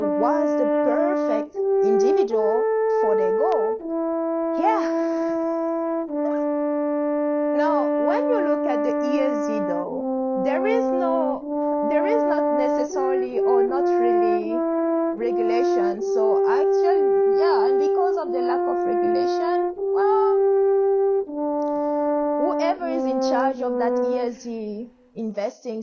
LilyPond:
\new Staff \with { instrumentName = "horn" } { \time 4/4 \tempo 4 = 79 d'2 g'4 a'4~ | a'4 e'2. | d'1~ | d'4 c'2 d'4~ |
d'4 fis'8 g'8 f'4 e'4 | f'4 g'2. | f'2 g'2 | d'2 c'4 b4 | }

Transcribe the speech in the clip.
was the perfect individual for their goal. Yeah. now, when you look at the ESG though, there is no, there is not necessarily or not really regulation. So actually, yeah, and because of the lack of regulation, well, whoever is in charge of that ESG investing